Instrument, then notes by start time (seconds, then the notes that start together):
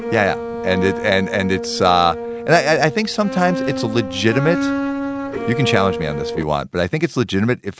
double bass
0.00 A#3
3.20 C4
4.26 C#4
5.35 A#3